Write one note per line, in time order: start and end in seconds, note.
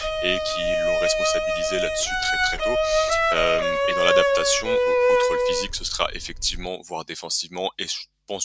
0.00 2.05 D#5
2.05 2.57 F#5
2.59 3.09 D#5
3.09 3.35 E5
3.35 3.60 D#5
3.60 4.64 C#5
4.64 5.67 B4